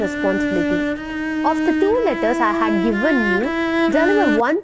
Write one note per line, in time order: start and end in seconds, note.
0.00 0.96 D4
0.96 1.94 D#4
1.95 2.92 E4
2.92 3.42 F4
3.44 3.91 E4
3.91 4.40 D4